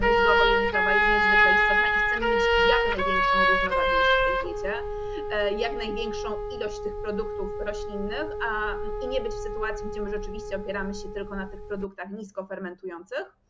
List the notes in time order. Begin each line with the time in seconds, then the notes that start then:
0.01 A#4
0.72 G#4
2.20 A#4
2.97 C#5
3.70 C5
4.43 G#4